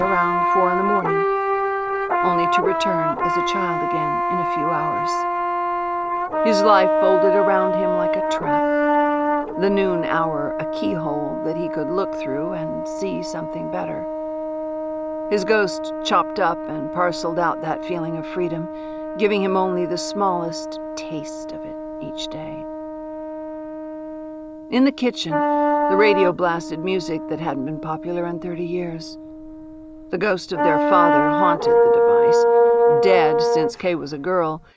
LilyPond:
\new Staff \with { instrumentName = "trombone" } { \time 4/4 \tempo 4 = 57 f'4 g'4 f'8 e'8 f'4~ | f'2 dis'2 | d'4 dis'2.~ | dis'1~ |
dis'1~ | dis'1 | d'4 dis'2.~ | dis'4 d'4 ais2 | }